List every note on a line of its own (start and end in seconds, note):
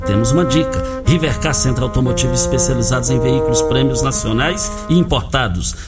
0.00 1.02 C4
1.04 2.03 G#3
2.03 3.05 F3
3.05 4.07 D#3
4.10 5.08 G#3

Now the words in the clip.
Temos uma dica. Rivercar Centro Automotivo especializados em veículos prêmios nacionais e importados.